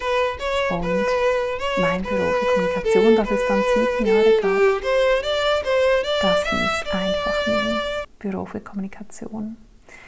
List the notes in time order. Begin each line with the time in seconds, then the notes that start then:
0.00 B4
0.39 C#5
0.82 B4
1.59 C#5
2.04 B4
2.83 A4
3.24 B4
4.04 A4
4.41 G4
4.82 C5
5.22 D5
5.64 C5
6.03 D5
6.44 E5
6.84 D5